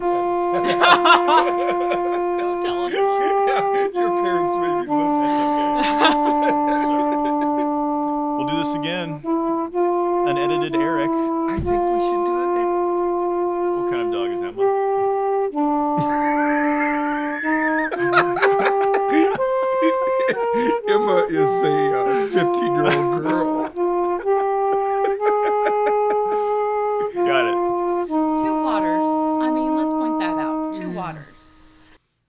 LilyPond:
\new Staff \with { instrumentName = "saxophone" } { \time 4/4 \tempo 4 = 62 f'2. g'4 | f'4 d'2.~ | d'4. e'8 f'4 e'4 | f'2. g'4 |
d'2 dis'8 f'8 g'4 | c''4 ais'8 gis'8 g'4 f'4 | dis'8 f'8 g'4 gis'2 | f'4 dis'2. | }